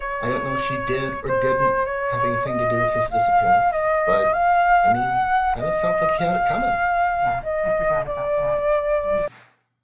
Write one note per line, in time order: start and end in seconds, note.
0.00 1.24 C#5
1.27 1.85 C5
1.85 2.45 C#5
2.45 3.07 D#5
3.10 3.72 F5
3.72 4.33 D#5
4.33 4.93 F5
4.93 5.55 F#5
5.58 6.18 D#5
6.18 7.41 F5
7.42 8.04 D#5
8.05 9.28 D5